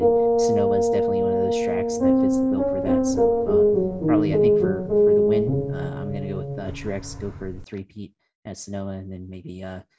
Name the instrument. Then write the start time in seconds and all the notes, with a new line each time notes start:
tuba
0.00 A#3
2.00 C4
2.57 C#4
2.87 C4
3.17 A#3
3.46 G#3
3.74 F#3
4.01 D#3
4.31 G#3
4.60 F#3
4.88 G#3
5.47 C#3